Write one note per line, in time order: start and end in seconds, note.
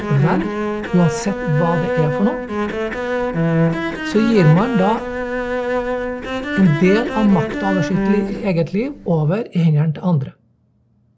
0.00 0.19 G#3
0.19 0.40 F#3
0.42 0.84 G#3
0.86 1.25 A#3
1.25 2.48 B3
2.48 2.69 G#3
2.71 2.91 A3
2.93 3.34 B3
3.34 3.73 E3
3.73 3.94 E4
3.95 4.15 D#4
4.15 4.35 C#4
4.35 4.56 B3
4.59 4.98 A#3
4.98 6.23 B3
6.24 6.43 C4
6.43 6.64 D4
6.66 6.84 E4
6.84 7.05 D4
7.09 7.29 C4
7.29 7.50 A3
7.52 7.91 D4
7.91 8.33 G3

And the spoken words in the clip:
vel, uansett hva det er for noe, så gir man da en del av makta over sitt eget liv over i hendene til andre.